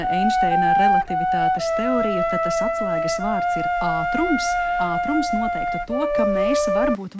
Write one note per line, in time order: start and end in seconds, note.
0.00 0.49 F#5
0.49 1.03 G5
1.07 1.58 F#5
1.58 3.19 E5
3.19 5.86 F5
5.88 6.95 D5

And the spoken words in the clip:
Einsteina relativitātes teoriju, tad tas atslēgas vārds ir ātrums. Ātrums noteiktu to, ka mēs varbūt